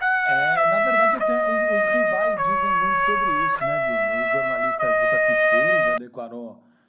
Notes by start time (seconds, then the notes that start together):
0.00 F#5
0.56 E5
1.19 D#5
2.37 C#5
3.60 E5
4.78 D#5